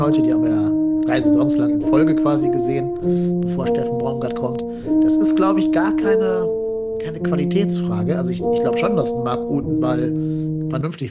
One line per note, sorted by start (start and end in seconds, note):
0.00 1.20 D#4
1.21 1.81 D4
1.83 2.41 D#4
2.41 3.01 F4
3.02 3.62 F3
3.62 4.82 A#3
4.86 6.01 D#4
6.01 7.19 A3
7.19 8.39 F3
8.42 9.62 A#3
9.63 10.81 D#3